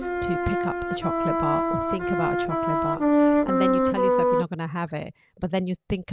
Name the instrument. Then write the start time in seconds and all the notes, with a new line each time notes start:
bassoon
0.00 F4
1.00 E4
1.99 F4
2.48 E4
2.98 D4
3.46 C4
3.93 B3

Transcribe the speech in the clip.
to pick up a chocolate bar or think about a chocolate bar? And then you tell yourself you're not going to have it, but then you think